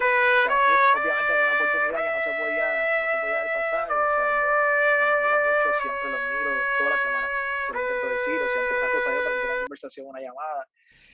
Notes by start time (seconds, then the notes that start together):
0.00 B4
0.48 C#5
0.94 D5
1.96 E5
3.88 D5
5.79 C#5
7.74 B4